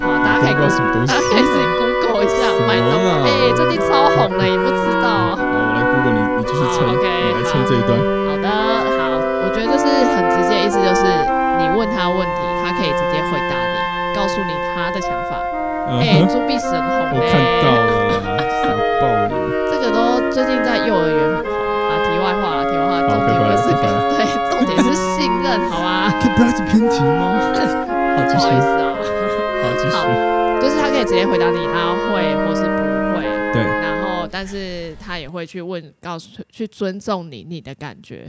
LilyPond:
<<
  \new Staff \with { instrumentName = "flute" } { \time 4/4 \tempo 4 = 56 b'8 cis''8 d''4 e''4 d''8 e''8 | cis''4 b'4 d''2 | e''4 f''4 g''4 a''4~ | a''2 f''2~ |
f''4 fis''8 f''8 dis''2 | gis''4 f''2 ais''4 | gis''4 fis''4 f''4 dis''4 | f''8 dis''8 cis''4 dis''4 c''4 | }
  \new Staff \with { instrumentName = "oboe" } { \time 4/4 fis'4 b'4 cis''4 b'8 cis''8 | ais'4 fis'4 b'2 | c''8 b'8 a'4 d''8 c''4.~ | c''2. ais'8 c''8 |
d''4 dis''4 ais'4 gis'8 ais'8 | c''4 cis''2. | c''4 ais'4 gis'8 ais'8 c''4~ | c''4 ais'2 gis'4 | }
  \new Staff \with { instrumentName = "clarinet" } { \time 4/4 d'8 e'8 fis'4 g'8 fis'4 g'8 | fis'8 e'8 d'4 fis'4 g'4~ | g'4 f'4. e'8 f'4~ | f'1~ |
f'4 ais'8 gis'8 fis'8 f'8 dis'4 | gis'2. fis'8 f'8 | dis'4 cis'8 dis'8 f'8 g'8 gis'8 fis'8 | f'2 dis'2 | }
  \new Staff \with { instrumentName = "bassoon" } { \time 4/4 b,4 b4 ais4 b8 e8 | fis4 b,4 b4 g4 | c'4 d'8 c'8 ais8 c'8 f4~ | f2 f'8 dis'8 d'8 c'8 |
ais4 dis4 dis'8 cis'8 c'8 ais8 | gis4 cis'4 cis4 fis4 | gis4 ais8 c'8 cis'4 gis4 | a4 ais8 gis8 g4 gis4 | }
>>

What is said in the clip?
好，大家可以 Google，大家可以自己 Google 一下《买冬瓜》。哎，最近超红的，你不知道。好，我来 Google，你你继续撑，OK，你来撑这一段。好的，好，我觉得就是很直接，意思就是你问他问题，他可以直接回答你，告诉你他的想法。哎，朱碧石很红，我看到了啦， 傻爆眼。这个都最近在幼儿园很红啊。题外话啦，题外话，重点不是对，重点是信任，好吗？可以不要一直偏题吗？好，不好意思啊。好，继续。就是他可以直接回答你，他会或是不会。对。然后，但是他也会去问，告诉，去尊重你，你的感觉。